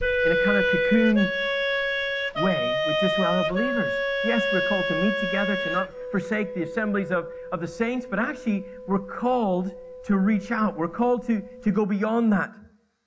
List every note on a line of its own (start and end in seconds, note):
0.01 1.15 B4
1.15 2.33 C#5
2.34 3.51 D#5
3.53 5.88 C#5
5.88 11.76 B4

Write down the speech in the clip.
in a kind of cocoon way with just other believers. Yes, we're called to meet together, to not forsake the assemblies of, of the saints, but actually we're called to reach out. We're called to, to go beyond that.